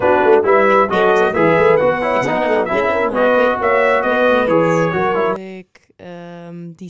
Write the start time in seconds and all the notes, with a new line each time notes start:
0.00 B3 D4 F#4 B4
0.24 A3
0.43 G3 E4 B4 E5
0.89 F#3 F#4 A4 D#5
1.33 E3 G#4 B4 E5
1.57 A3
1.76 B3 F#4 F#5
2.01 E4 C#5
2.23 D#4 B4
2.46 A4
2.65 C#4 E4 G#4 E5
2.92 A#4
3.11 B3 F#4 B4 D#5
3.60 A#3 C#5 E5
4.02 B3 B4 D#5
4.47 E3 G#4 C#5
4.92 F#3 F#4 A#4
5.14 E4